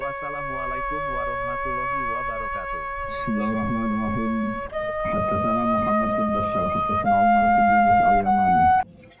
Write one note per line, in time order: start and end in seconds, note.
0.00 4.68 C#5
4.71 7.04 D#5
7.04 8.22 F5
8.23 8.82 F#5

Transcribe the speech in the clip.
Wassalamualaikum warahmatullahi wabarakatuh. Bismillahirrahmanirrahim. Haddatsana Muhammad bin Bashar, haddatsana Umar bin Yunus al-Yamami.